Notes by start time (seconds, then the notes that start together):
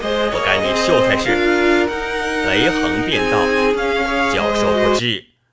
0.00 G#3 G#4 C5 D#5
0.30 A#3 C#5
0.62 C4 C5
1.24 D4 F4 A#4 F5
1.88 D#4 F#5
3.11 C4 G#4 G#5
3.74 C#4 F5
4.05 G#4 C#5
4.38 G#3 C5 D#5
4.70 F#4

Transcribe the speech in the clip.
：“不干你秀才事。”雷横便道：“教授不知，